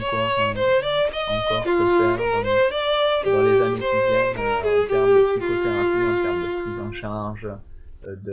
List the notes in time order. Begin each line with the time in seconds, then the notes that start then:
0.00 C#5
0.55 C5
0.82 D5
1.12 D#5
1.65 F4
2.17 A#4
2.43 C5
2.71 D5
3.23 G4
3.80 C5
4.36 A#4
4.63 G#4
4.88 G4
5.40 F4